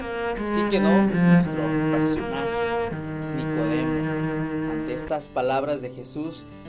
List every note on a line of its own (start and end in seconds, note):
0.00 0.36 A#3
0.37 0.72 G#3
0.72 1.08 G3
1.13 1.44 F3
1.44 2.16 D#3
2.19 2.91 A#3
2.91 5.08 D#3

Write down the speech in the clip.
así quedó nuestro personaje, Nicodemo, ante estas palabras de Jesús